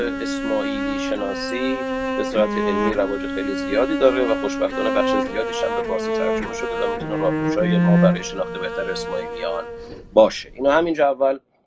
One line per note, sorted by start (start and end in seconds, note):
0.00 1.15 C#4
1.15 2.32 C4
2.35 2.93 G#3
2.94 4.69 C#4
4.71 5.26 C4
5.26 5.84 A#3
5.84 6.43 A3
6.44 7.00 A#3
7.00 7.58 D#3
7.59 8.16 F3
8.16 9.90 A#3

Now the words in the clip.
اسماعیلی شناسی به صورت علمی رواج خیلی زیادی داره و خوشبختانه بخش زیادیش هم به فارسی ترجمه شده و می‌تونه راهگشای ما برای شناخت بهتر اسماعیلیان باشه. اینو همینجا اول